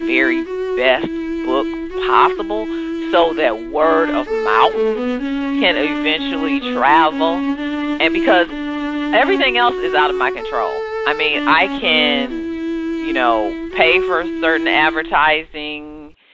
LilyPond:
\new Staff \with { instrumentName = "viola" } { \time 4/4 \tempo 4 = 127 e'4 fis'4 e'2 | fis'4 e'2. | d'4 a'4 a8 b8 cis'4 | d'4 cis'4 b8 e'8 cis'4 |
d'4 e'4 d'4. cis'8 | fis'2 a'2 | d'8 cis'8 b4 e'2~ | e'4 fis'4 e'2 | }